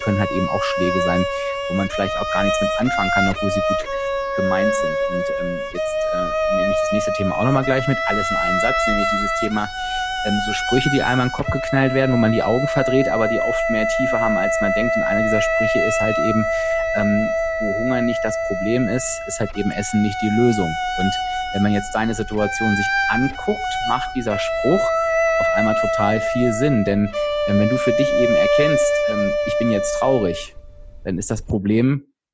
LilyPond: \new Staff \with { instrumentName = "violin" } { \time 4/4 \tempo 4 = 63 cis''2 dis''4 f''8 dis''8 | cis''2 dis''2 | e''2 fis''2 | e''1~ |
e''1~ | e''8 fis''2. g''8~ | g''8 fis''4 e''2~ e''8~ | e''8 d''2.~ d''8 | }